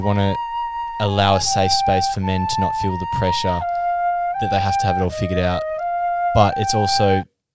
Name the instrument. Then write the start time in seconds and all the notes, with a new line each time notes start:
flute
0.00 A#5
1.06 G#5
1.44 G5
2.21 A5
2.88 A#5
3.60 F5
4.32 G5
5.08 D#5
5.78 F5
6.49 G5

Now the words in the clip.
want to allow a safe space for men to not feel the pressure that they have to have it all figured out. But it's also